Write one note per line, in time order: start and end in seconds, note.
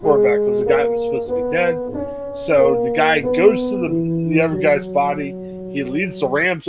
0.02 0.66 G#3
0.66 1.28 A#3
1.28 1.92 B3
1.94 2.57 C#4
2.57 3.21 A#3
3.23 3.87 B3
3.87 4.50 E3
4.50 6.44 F#3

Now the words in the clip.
quarterback was the guy that was supposed to be dead. So the guy goes to the the other guy's body. He leads the Rams